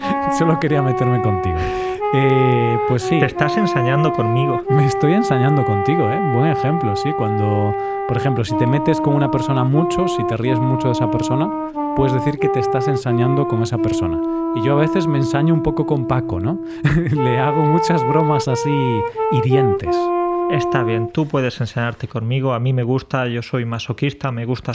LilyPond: \new Staff \with { instrumentName = "saxophone" } { \time 4/4 \tempo 4 = 91 cis'4 fis'2 gis'4~ | gis'8 fis'8 f'2 g'4~ | g'1~ | g'8. dis'2 f'4 dis'16~ |
dis'4.~ dis'16 d'4 g'4 f'16~ | f'8. e'2.~ e'16~ | e'2 a'2 | ais'4 a'8 g'8 f'2 | }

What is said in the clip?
Solo quería meterme contigo. Eh, pues sí. Te estás ensañando conmigo. Me estoy ensañando contigo, ¿eh? Buen ejemplo, sí. Cuando, por ejemplo, si te metes con una persona mucho, si te ríes mucho de esa persona, puedes decir que te estás ensañando con esa persona. Y yo a veces me ensaño un poco con Paco, ¿no? Le hago muchas bromas así hirientes. Está bien, tú puedes enseñarte conmigo, a mí me gusta, yo soy masoquista, me gusta